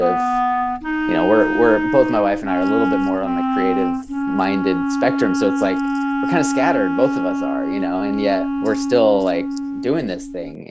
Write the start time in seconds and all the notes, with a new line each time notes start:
0.00 B3
0.81 D#4
2.42 C#4
3.21 C4
4.08 C#4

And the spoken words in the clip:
of you know we're we're both my wife and I are a little bit more on the creative minded spectrum. So it's like we're kind of scattered both of us are you know and yet we're still like doing this thing.